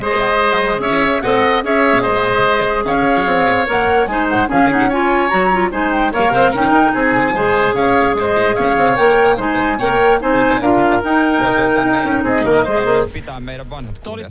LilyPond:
<<
  \new Staff \with { instrumentName = "flute" } { \time 4/4 \tempo 4 = 147 dis''2 e''4 fis''4 | e''4 dis''2 f''4~ | f''4 fis''4 gis''8 fis''8 f''8 fis''8 | gis''4 ais''4 gis''8 g''8 f''4 |
g''4 gis''2 f''4 | dis''4 f''4 g''4 gis''4 | g''4 gis''4 f''4 g''4~ | g''2 dis''2 | }
  \new Staff \with { instrumentName = "oboe" } { \time 4/4 c''2 cis''4 dis''4 | cis''4 c''2 cis''4~ | cis''2 c''4 gis'4 | cis''2 c''4 cis''8 c''8 |
ais'4 gis'4 c''4 cis''4 | c''4 cis''2 c''4 | cis''4 c''4 ais'2~ | ais'2 gis'8 ais'8 c''4 | }
  \new Staff \with { instrumentName = "clarinet" } { \time 4/4 gis'2. a'4 | gis'1~ | gis'4 ais'4 dis'4 cis'8 dis'8 | f'4 fis'8 f'8 dis'4 ais'4 |
dis'2 gis'2~ | gis'2 ais'4 dis'4 | ais'4 dis'4 f'4 dis'4~ | dis'2. gis'4 | }
  \new Staff \with { instrumentName = "bassoon" } { \time 4/4 gis2 cis'4 c'4 | cis'4 gis2 cis'4 | c'4 ais4 gis4 cis'4~ | cis'4 fis4 gis4 ais8 c'8 |
cis'8 dis'8 c'4 gis4 cis'4 | gis4 cis'8 c'8 ais4 gis4 | ais4 c'4 d'4 dis'4 | dis4 dis'8 cis'8 c'8 ais8 gis8 ais8 | }
>>